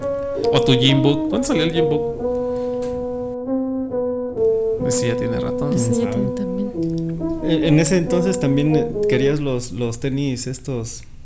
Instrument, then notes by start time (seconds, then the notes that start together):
tuba
0.00 C#4
0.42 A#3
0.88 D#4
1.29 C#4
1.50 B3
1.74 A#3
2.18 B3
3.46 C4
3.90 B3
4.35 A3
4.79 B3
6.74 E3
7.20 E4
7.39 D#4
7.60 C#4
8.06 B3
8.69 A#3
8.93 G#3